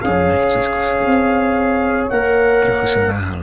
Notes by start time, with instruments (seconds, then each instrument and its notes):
0.00 tuba C#4, trombone G#4, horn C#5, trumpet F5
1.05 tuba C4
2.09 tuba A#3, trombone A#4, trumpet F#5